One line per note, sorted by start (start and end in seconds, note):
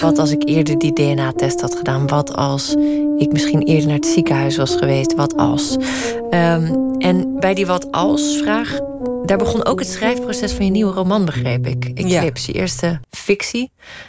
0.00 0.66 D4
0.66 1.33 E4
1.35 2.00 F4
2.00 2.66 C#4
2.68 4.01 D4
4.01 4.67 E4
4.68 5.00 F4
5.00 5.33 E4
5.33 5.66 D4
5.69 6.01 C4
6.01 6.67 A#3
6.68 7.33 C4
7.33 7.99 C#4
7.99 8.65 D4
8.70 9.00 C#4
9.00 9.33 B3
9.35 9.68 A#3
9.70 10.02 F#3
10.02 10.68 B3
10.68 11.33 F#3
11.33 12.00 B2